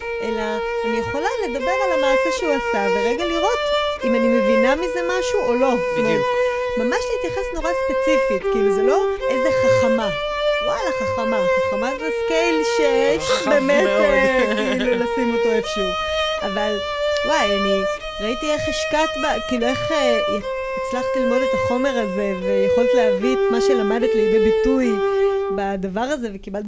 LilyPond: \new Staff \with { instrumentName = "violin" } { \time 4/4 \tempo 4 = 75 ais'2 c''4 ais'4 | d''4 c''4 b'2~ | b'4. c''4 g'4 c''8~ | c''8 d''4 c''4. ais'4~ |
ais'8 c''2 ais'4 dis''8~ | dis''8 d''2 dis''4.~ | dis''8 d''4 c''2~ c''8 | b'4 g'4 a'4 g'4 | }